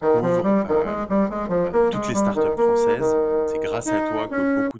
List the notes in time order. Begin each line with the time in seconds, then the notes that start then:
0.01 D#3
0.21 F3
0.42 G3
0.68 D#3
0.85 G#3
1.09 G3
1.29 G#3
1.48 F3
1.72 A#3
1.92 G#3
2.13 G3
2.34 D#3
2.56 A#3
2.97 D#3
3.85 D#4
4.30 C#4